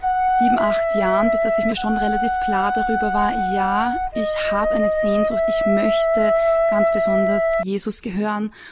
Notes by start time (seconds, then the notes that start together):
0.00 F#5
0.56 E5
1.74 F#5
4.12 D#5
5.29 E5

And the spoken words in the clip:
sieben, acht Jahren, bis dass ich mir schon relativ klar darüber war, ja, ich habe eine Sehnsucht, ich möchte ganz besonders Jesus gehören.